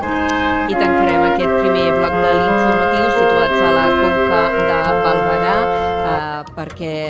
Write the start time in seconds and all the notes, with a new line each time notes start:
0.00 G#3 D#4 C5 G#5
0.70 C#4 F4 G#4 F5
1.05 A#4
1.38 C4 G4 C5 E5
2.07 F3 G#4 F5
2.45 G3
2.79 G#3
3.13 A#3
3.46 C4 G4 E5
3.80 F4
4.14 G4
4.30 A4
4.49 A#4
4.84 F3 A4 F5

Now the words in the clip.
I tancarem aquest primer bloc de l'informatiu situats a la Conca de Balbarà eh, perquè